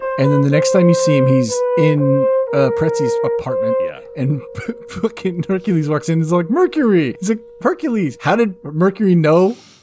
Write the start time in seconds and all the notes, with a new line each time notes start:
0.00 C5
0.22 B4
0.50 C5
1.48 B4
1.97 C5
2.47 A#4
3.46 C5
3.94 A#4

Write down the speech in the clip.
And then the next time you see him, he's in uh, Pretzi's apartment. Yeah. And fucking Hercules walks in. and He's like, Mercury. He's like, Hercules. How did Mercury know?